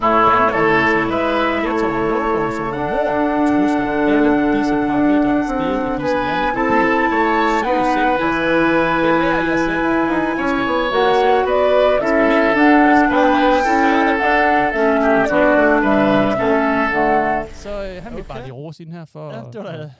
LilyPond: <<
  \new Staff \with { instrumentName = "flute" } { \time 4/4 \tempo 4 = 110 cis''2 e''4 cis''4~ | cis''4 fis''2.~ | fis''2. gis''4 | a''2 fis''4 gis''4~ |
gis''1 | fis''4 d''4 e''4 fis''4 | g''2 fis''4 e''4 | d''4 e''2 fis''4 | }
  \new Staff \with { instrumentName = "oboe" } { \time 4/4 e'4 a'4 b'4 a'4~ | a'1~ | a'2. b'4 | a'4 cis''4 b'2~ |
b'2. cis''4~ | cis''4 b'4 a'2 | b'4 a'2~ a'8 g'8 | fis'4 b'4 a'2 | }
  \new Staff \with { instrumentName = "clarinet" } { \time 4/4 a4 e'2.~ | e'4 d'2.~ | d'1 | e'2 dis'4 e'4~ |
e'1 | fis'2 e'4 d'4~ | d'4 e'4 d'4 cis'4 | d'2 cis'4 a4 | }
  \new Staff \with { instrumentName = "bassoon" } { \time 4/4 a,4 a4 gis4 a4~ | a4 d'2 d4~ | d4 d'4 c'4 b4 | c'4 a4 b4 e4~ |
e2 e'8 dis'8 cis'8 b8 | ais4 b4 cis'4 d'4 | b4 cis'4 d'4 a4 | b8 a8 g4 a4 d4 | }
>>